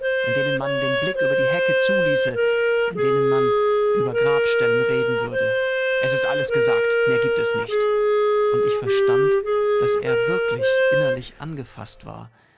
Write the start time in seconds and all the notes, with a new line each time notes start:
0.00 C5
0.61 C#5
1.15 C5
2.33 A#4
2.95 G#4
4.11 A#4
5.31 C5
6.48 A#4
7.68 G#4
8.84 G4
9.43 G#4
10.03 A#4
10.58 C5